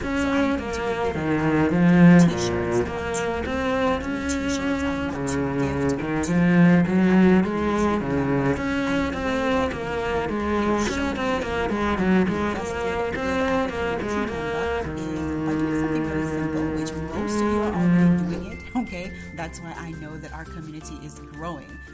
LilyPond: \new Staff \with { instrumentName = "cello" } { \time 4/4 \tempo 4 = 105 cis'4 ais4 dis4 f4 | ais,4 ais4 c'4 cis'4~ | cis'4 cis4. dis8 f4 | fis4 gis4 cis4 cis'4 |
c'4 ais4 gis4 cis'8 c'8 | ais8 gis8 fis8 gis8 ais4 c'4 | ais8 gis8 ais4 dis2~ | dis2 gis4 f4 | }